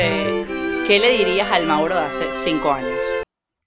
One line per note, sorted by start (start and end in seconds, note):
0.00 0.43 G3
0.00 0.23 G4
0.00 0.22 A#4
0.00 0.45 D5
0.22 0.46 F4
0.22 0.45 A4
0.46 0.69 C4
0.46 0.92 E4
0.46 0.93 G4
0.46 0.94 G5
0.71 0.93 B3
0.92 1.39 A3
0.92 1.39 A4
0.92 1.40 C5
0.92 1.85 F5
1.40 1.62 B3
1.40 2.80 G4
1.40 1.85 D5
1.62 1.85 G3
1.85 2.78 C4
1.85 3.23 C5
1.85 2.78 E5
2.78 3.23 F4
2.78 3.23 A4
2.78 3.23 C5